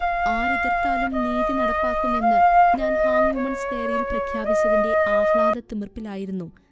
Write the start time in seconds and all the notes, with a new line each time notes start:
0.00 F5
1.11 D#5
2.20 F5
2.77 D#5
3.34 C#5
4.44 D#5